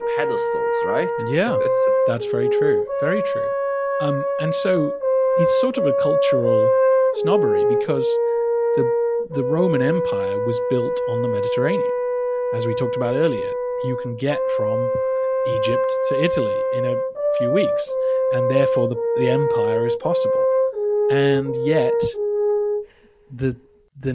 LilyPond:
\new Staff \with { instrumentName = "horn" } { \time 4/4 \tempo 4 = 84 ais'2 c''4 gis'4 | cis''2. c''4 | cis''4 c''4 gis'4 ais'4~ | ais'4 b'2.~ |
b'1 | c''1 | d''4 c''4. ais'4. | c''4 gis'4 ais'4 gis'4 | }